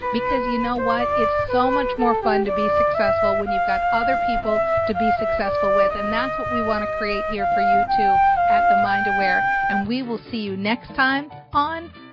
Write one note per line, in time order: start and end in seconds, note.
0.00 0.74 B4
0.77 0.97 C5
0.97 1.47 D5
1.47 1.96 B4
1.97 2.21 A4
2.21 2.46 G4
2.46 2.94 D5
2.94 3.43 E5
3.45 4.42 F5
4.42 4.91 E5
4.93 5.17 F5
5.17 5.41 E5
5.43 5.89 D5
5.89 7.37 D#5
7.37 7.86 F5
7.87 8.36 G5
8.36 8.85 F5
8.85 9.83 G5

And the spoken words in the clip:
Because you know what? It's so much more fun to be successful when you've got other people to be successful with, and that's what we want to create here for you too at the Mind Aware. And we will see you next time on